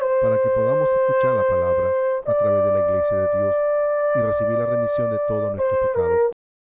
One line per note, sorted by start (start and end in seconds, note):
0.00 2.22 C5
2.25 5.58 D5
5.58 5.94 C5
5.94 6.31 A#4